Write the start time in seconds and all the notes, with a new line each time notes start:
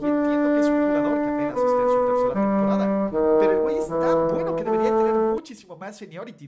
0.00 D4
1.53 B3
2.34 G3
3.10 D#3
3.87 E3
4.64 A3